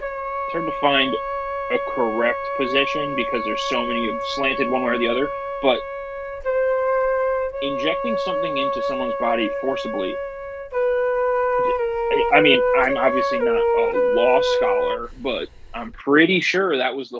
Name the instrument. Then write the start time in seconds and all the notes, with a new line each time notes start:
flute
0.00 C#5
6.44 C5
7.50 C#5
10.72 B4
11.78 A#4
12.32 B4
12.87 C#5
13.39 A#4
13.93 B4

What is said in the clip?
It's hard to find a correct position because there's so many of slanted one way or the other. But injecting something into someone's body forcibly. I- mean, I'm obviously not a law scholar, but I'm pretty sure that was the